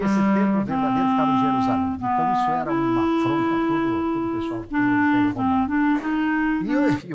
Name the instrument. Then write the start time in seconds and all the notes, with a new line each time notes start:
clarinet
0.00 G3
0.67 C4
1.99 B3
2.65 E4
4.71 D4
5.34 C4
5.67 D4
6.00 D#4
6.64 D4